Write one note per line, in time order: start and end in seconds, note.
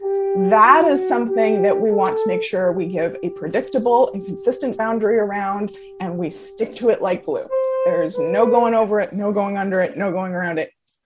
0.00 0.62 G4
0.64 1.26 F#4
1.26 1.88 G4
1.89 2.50 A4
2.50 7.49 G4
7.49 8.11 C5
8.13 8.76 B4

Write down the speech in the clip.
That is something that we want to make sure we give a predictable and consistent boundary around and we stick to it like glue. There's no going over it, no going under it, no going around it.